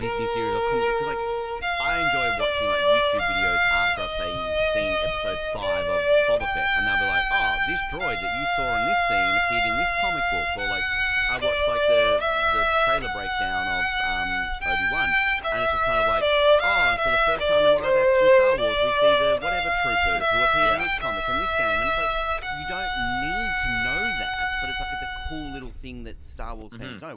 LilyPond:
\new Staff \with { instrumentName = "violin" } { \time 4/4 \tempo 4 = 75 ais'2 f''4 d''4 | f''4 dis''2 d''4 | g''2 f''2~ | f''4~ f''16 fis''4 d''4 e''8.~ |
e''16 fis''2 g''4 e''8.~ | e''16 d''8 f''8 e''8 d''8 c''4 d''8.~ | d''16 f''4 e''8. g''16 e''4.~ e''16 | fis''1 | }